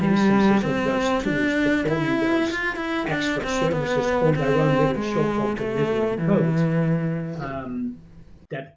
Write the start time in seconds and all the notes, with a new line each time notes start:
0.00 G3
0.61 C4
1.23 D4
1.88 E4
2.50 F4
2.76 E4
3.09 D4
3.43 C4
3.71 B3
4.35 C4
4.95 G#3
5.58 A3
6.17 E3